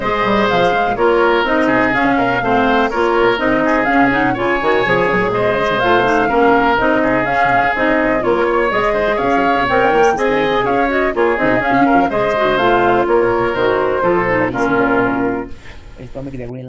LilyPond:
<<
  \new Staff \with { instrumentName = "flute" } { \time 4/4 \tempo 4 = 124 dis''4 f''4 cis''4 dis''4 | f''2 cis''4 dis''4 | f''8 fis''8 gis''2 dis''4 | f''2 dis''4 f''4 |
dis''4 cis''4 dis''4 f''4 | g''4 gis''4 f''8 dis''8 cis''8 dis''8 | f''4 dis''4 f''4 cis''4 | c''2 ais'2 | }
  \new Staff \with { instrumentName = "oboe" } { \time 4/4 c''2 ais'4. gis'8~ | gis'8 ais'8 c''4 ais'4. gis'8~ | gis'4 cis''2 c''4~ | c''4 ais'4. gis'4.~ |
gis'4 ais'8 cis''4 c''8 cis''4~ | cis''4 dis''4 cis''4 gis'4~ | gis'8 ais'8 c''2 ais'4~ | ais'4 a'4 f'2 | }
  \new Staff \with { instrumentName = "clarinet" } { \time 4/4 gis'2 f'4 dis'4 | cis'4 c'4 f'4 dis'4 | cis'8 dis'8 f'8 fis'8 gis'2 | f'8 dis'8 cis'4 dis'4 cis'4 |
dis'4 f'4 gis'2 | ais'4 gis'4. fis'8 f'8 dis'8 | cis'4 gis'8 fis'8 f'2 | fis'4 f'8 dis'8 cis'2 | }
  \new Staff \with { instrumentName = "bassoon" } { \time 4/4 gis8 g8 f8 gis8 ais4 c'4 | cis'4 a4 ais4 c'4 | cis'4 cis8 dis8 f8 fis8 gis4 | a4 ais4 c'4 cis'4 |
c'4 ais4 gis4 cis'4 | c'8 ais8 c'4 cis'4 ais8 c'8 | cis'4 gis4 a4 ais4 | dis4 f4 ais,2 | }
>>